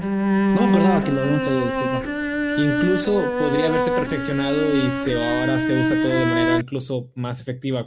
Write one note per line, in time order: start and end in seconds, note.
0.00 1.01 G3
1.01 2.03 C4
2.04 3.04 D4
3.04 4.05 B3
4.05 5.07 C#4
5.09 6.10 D#4
6.10 6.61 E4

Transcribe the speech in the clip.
No me acordaba que lo habíamos traído, disculpa. Incluso podría haberse perfeccionado y se, ahora se usa todo de manera incluso más efectiva